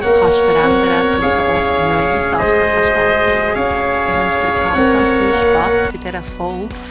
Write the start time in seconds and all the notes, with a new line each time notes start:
0.00 A#3 A#4 C#5 F#5
0.62 C4
1.21 C#4 G#4 F5
2.37 G#3 C5 D#5
3.54 C#4 C#5 F5
4.73 C4 A#4 F#5
5.31 A#3